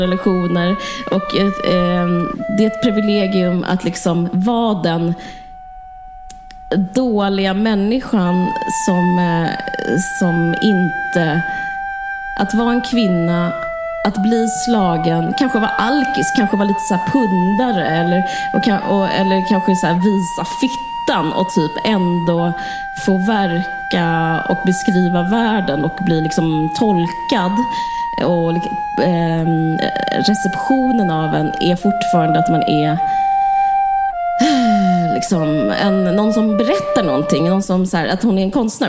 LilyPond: \new Staff \with { instrumentName = "flute" } { \time 4/4 \tempo 4 = 51 cis''4 d''4 e''4 fis''4~ | fis''2. a''4 | g''2. e''4 | fis''4 g''4 a''4 g''4 |
a''4 ais''2 g''4~ | g''2~ g''8 gis''8 ais''4 | gis''4 g''2 f''4 | g''4 f''4 dis''4 d''4 | }